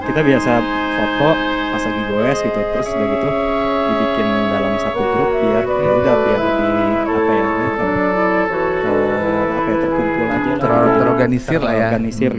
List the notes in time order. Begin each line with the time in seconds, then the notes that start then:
0.00 G#3 D#4 C5 G#5
2.13 G#4 D#5
2.84 C#4 C#5 E5
4.92 A#3 F#4 F#5
5.31 E5
5.63 B3 B4 D5
6.04 A3
6.36 G#3 E4 E5
7.05 A3 A4 C#5
7.42 G#3
7.76 F#3 D4 D5
8.13 E4
8.47 E3 F#4 C#5
8.83 D3 B4
9.18 E3 E4
9.90 G#4
10.25 D4
10.59 A2 C#4 E4 A4